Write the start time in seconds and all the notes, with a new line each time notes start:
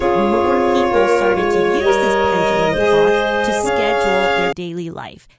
0.00 C#4 F4 G#4 C#5
0.45 C4
0.91 A#3 A#4
1.36 G#3 C#5
1.80 G3 A#4 D#5
2.71 G#3 G#4 C5
3.63 C#4 C#5 F5